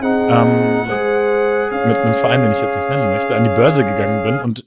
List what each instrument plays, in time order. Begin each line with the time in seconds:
0.00 tuba C4, trombone D#4, horn G#4, trumpet F#5
0.87 tuba G#3, trombone G#4, horn C5
1.70 tuba C#4, horn C#5, trumpet F5